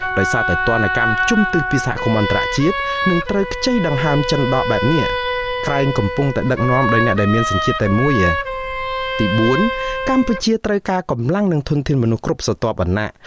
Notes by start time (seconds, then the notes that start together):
0.00 F#4
1.96 B4
2.59 C#5
3.26 B4
6.55 C#5
7.16 D#5
7.83 C#5
8.44 C5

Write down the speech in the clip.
ដោយសារតែទណ្ឌកម្មជំទិះពីសហគមន៍អន្តរជាតិនិងត្រូវខ្ចីដង្ហើមចិនដកបែបនេះក្រែងកំពុងតែដឹកនាំដោយអ្នកដែលមានសញ្ជាតិតែមួយឯទី 4កម្ពុជាត្រូវការកម្លាំងនិងធនធានមនុស្សគ្រប់ស្រទាប់វណ្ណៈ